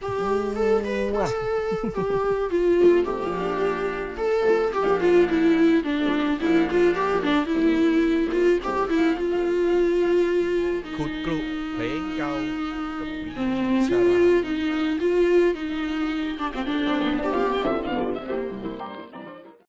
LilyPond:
\new Staff \with { instrumentName = "viola" } { \time 4/4 \tempo 4 = 108 g'4 a'8 b'8 a'4. g'8~ | g'8 f'4 g'2 a'8~ | a'8 g'8 f'8 e'4 d'4 e'8 | f'8 g'8 d'8 e'4. f'8 g'8 |
e'8 f'2. dis'8~ | dis'1 | c'4 f'4 dis'4 f'4 | dis'4. d'16 c'16 d'4 g'4 | }